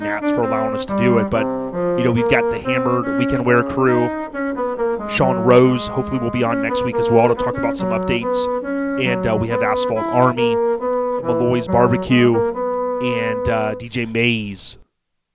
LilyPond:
\new Staff \with { instrumentName = "bassoon" } { \time 4/4 \tempo 4 = 139 dis'8 d'8 c'4 g4 c4 | f4 ais4 c'4 cis'4 | cis4 dis'4 cis'8 b8 ais8 gis8 | fis4 gis2 cis'8 b8 |
ais4 b8 cis'8 fis4 b4 | cis'4 fis4 b4 e'4 | ais4 b4 e4 fis4 | gis8 ais8 b2. | }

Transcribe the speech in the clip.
Nats for allowing us to do it. But you know we've got the Hammered Weekend Wear crew. Sean Rose hopefully will be on next week as well to talk about some updates. And uh, we have Asphalt Army, Malloy's Barbecue, and uh, DJ Mays